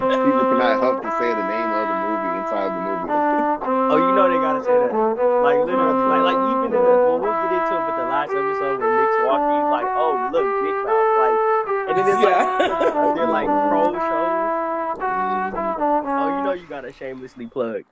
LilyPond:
\new Staff \with { instrumentName = "trombone" } { \time 4/4 \tempo 4 = 116 c'2 e'2~ | e'2 d'4 c'4~ | c'4 b8 a8 b4 c'4~ | c'4 b4 e'2 |
g'4 a'4 d'4 fis'4 | g'4 a'4. g'8 fis'4~ | fis'8 e'8 d'8 e'8 d'4 e'4~ | e'4 fis'4 e'8 d'8 cis'4 | }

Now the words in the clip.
people cannot help to say the name of the movie inside the movie. Oh, you know they gotta say that. Like literally, for like like even for in the well, we'll get into it with the last episode where Nick's walking. He's like, "Oh, look, Big Mouth!" Like, and then it's like Yeah. other like Mhm. pro shows. hmm Oh, you know you gotta shamelessly plug.